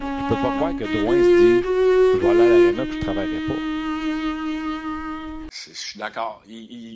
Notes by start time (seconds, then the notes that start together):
0.00 C#4
0.84 D#4
1.07 F4
1.63 F#4
2.21 F4
2.73 D#4